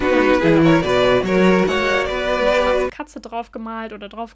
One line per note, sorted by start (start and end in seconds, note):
0.00 0.41 B3
0.00 0.40 D#4
0.00 0.39 F#4
0.00 0.62 B4
0.39 0.82 E3
0.39 0.82 E4
0.39 0.60 G#4
0.63 0.83 A#4
0.63 0.82 C#5
0.82 1.21 B2
0.82 2.47 F#4
0.82 1.24 B4
0.82 1.23 D5
1.21 1.63 F#3
1.21 1.68 A#4
1.21 1.66 C#5
1.67 2.09 A#3
1.67 2.07 C#5
1.67 2.04 F#5
2.04 2.90 B3
2.04 2.90 B4
2.04 2.87 D5
2.49 2.68 G4
2.68 2.89 F#4